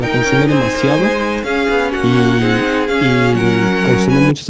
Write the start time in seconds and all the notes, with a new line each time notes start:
0.00 D#4 A#4 G5
0.24 C#4
0.47 C4 C5 G#5
0.75 A#3
0.96 G#3
1.43 C#4 G#4 F5
1.69 B3
1.92 A#3 F#4 F#5
2.38 C4 D#4 G#4
2.87 C#4 F5
3.33 F#3 A#4 F#5
4.09 B4 G#5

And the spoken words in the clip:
la consume demasiado y, y consume muchos